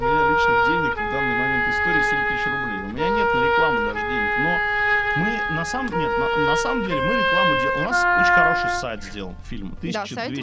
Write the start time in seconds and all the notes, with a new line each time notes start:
0.00 A#4
0.95 G#4
2.97 A#4
3.93 G#4
5.92 A#4
6.89 C5
7.89 F4